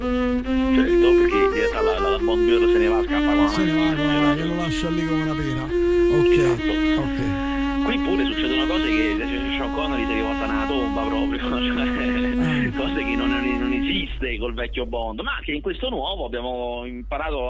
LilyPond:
\new Staff \with { instrumentName = "viola" } { \time 4/4 \tempo 4 = 137 b4 c'4 f'4 g'8 ais'8 | a'8 g'8 f'2 d'4 | dis'4 d'4 dis'2~ | dis'4 f'2 dis'4 |
cis'2. dis'4~ | dis'4 cis'2.~ | cis'2 b2~ | b4 cis'2. | }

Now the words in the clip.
Certo, perché in realtà la, la, la Bond Girl se ne va, scappa con la se macchina. Se ne va con la macchina, lo lascia lì come una pera. Ok. Esatto. okay. Qui pure succedono cose che Sean Connery si riporta nella tomba proprio, cioè, ah. cose che non, non, esiste col vecchio Bond, ma che in questo nuovo abbiamo imparato